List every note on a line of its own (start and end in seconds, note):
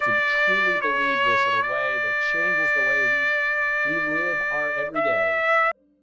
0.00 0.81 D5
0.81 1.62 C#5
1.62 4.91 D5
4.94 5.72 E5